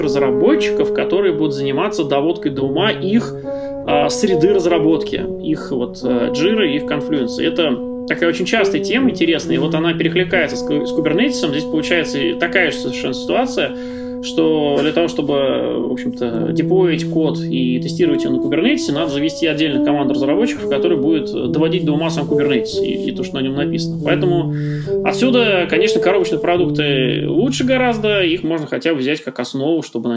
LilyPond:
\new Staff \with { instrumentName = "tuba" } { \time 4/4 \tempo 4 = 70 gis2. cis4 | cis'8 b8 ais8 gis8 fis4 b4~ | b2 g8 fis8 e4 | b1~ |
b2. e4~ | e4 e'4 cis'4 d'4 | gis4 e4 a8 g8 fis8 e8 | d4 g4 a4 d4 | }